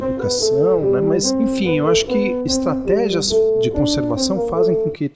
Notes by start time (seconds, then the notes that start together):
0.01 C4
0.20 B3
0.39 A3
0.81 G3
1.23 C4
1.65 B3
1.83 A3
2.08 B3
2.47 C4
2.85 G3
3.30 A3
3.74 D4
4.15 C4
4.35 A#3
4.53 A3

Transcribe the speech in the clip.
educação, né? Mas, enfim, eu acho que estratégias de conservação fazem com que